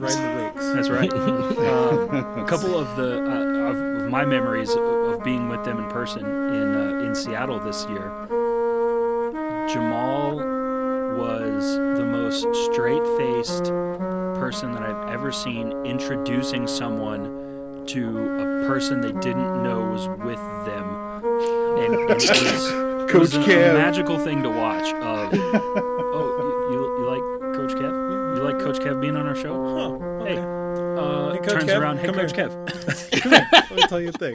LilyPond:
\new Staff \with { instrumentName = "bassoon" } { \time 4/4 \tempo 4 = 58 dis'8 cis'8 c'8 ais8 gis4 cis'4 | c'8 ais8 gis4 cis'4 gis4 | ais4 dis'4 c'4 cis'4 | ais4 f8 fis8 gis4 cis4~ |
cis4. cis'4 fis4 gis8~ | gis8 ais4 c'4 d'4 dis'8~ | dis'8 b2 c'4.~ | c'8 c8 f2. | }